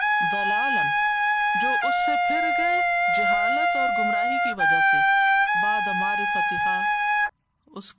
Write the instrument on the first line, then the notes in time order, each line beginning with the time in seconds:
trumpet
0.00 G#5
1.81 F5
4.58 G5
5.46 G#5